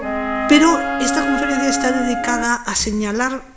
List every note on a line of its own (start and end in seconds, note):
0.00 0.62 G#3
0.00 0.61 C4
0.00 2.44 G#4
0.00 0.62 D#5
0.61 2.44 C#3
0.61 2.16 C#4
0.61 2.44 F5
2.21 2.44 D#4